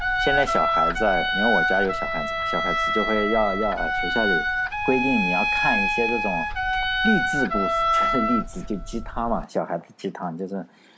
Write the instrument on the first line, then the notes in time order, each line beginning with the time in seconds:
oboe
0.00 F#5
0.46 E5
0.94 F#5
1.88 E5
3.75 F#5
4.71 G#5
6.55 F#5
7.49 E5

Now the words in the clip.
现在小孩子，因为我家有小孩子嘛，小孩子就会要要学校里规定你要看一些这种励志故事，就是励志就鸡汤嘛，小孩子鸡汤就是